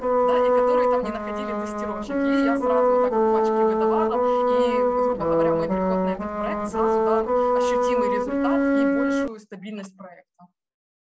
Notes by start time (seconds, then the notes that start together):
0.00 B3
1.02 G#3
2.07 C#4
2.60 B3
3.09 A3
4.11 B3
5.18 E3
5.68 F#3
6.17 G#3
6.71 A3
7.25 B3
8.25 C#4